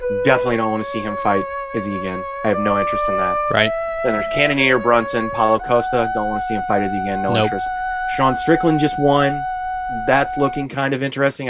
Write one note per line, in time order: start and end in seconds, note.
0.00 0.50 B4
0.50 2.52 C#5
2.52 3.53 D5
3.53 4.54 E5
4.55 5.57 C#5
5.57 10.66 F#5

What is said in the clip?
Definitely don't want to see him fight izzy again. I have no interest in that. Right. Then there's Cannonier, Brunson, Paulo Costa. Don't want to see him fight Izzy again. No Nope. interest. Sean Strickland just won. That's looking kind of interesting.